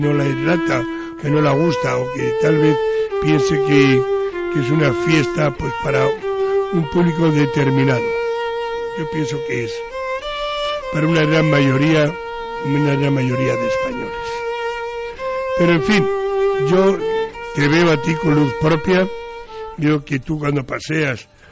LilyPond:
\new Staff \with { instrumentName = "violin" } { \time 4/4 \tempo 4 = 97 e'2 b'4. a'8~ | a'4 g'2 f'4~ | f'4 ais'8 a'8 g'4 ais'4~ | ais'1 |
c''8 d''4 c''2 ais'8~ | ais'4. c''4 ais'4.~ | ais'8 c''4 g'2 a'8 | ais'2.~ ais'8 a'8 | }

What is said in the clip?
no la hidrata, que no la gusta o que tal vez piense que, que es una fiesta pues para un público determinado. Yo pienso que es para una gran mayoría una gran mayoría de españoles. Pero en fin, yo te veo a ti con luz propia, veo que tú cuando paseas